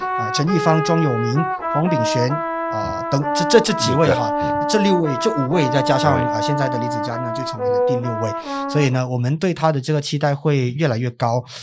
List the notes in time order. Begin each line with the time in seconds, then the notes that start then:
0.00 F#4
0.47 G#4
1.35 F#4
1.61 E4
1.85 D#4
2.29 E4
3.21 D4
3.68 E4
4.11 D4
5.04 E4
5.52 D4
7.11 E4
7.57 B3
8.02 E4
8.44 C#4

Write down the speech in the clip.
啊，陈奕芳、庄有明、黄炳璇啊等这这这几位哈，这六位这五位再加上啊现在的李子嘉呢，就成为了第六位。所以呢，我们对他的这个期待会越来越高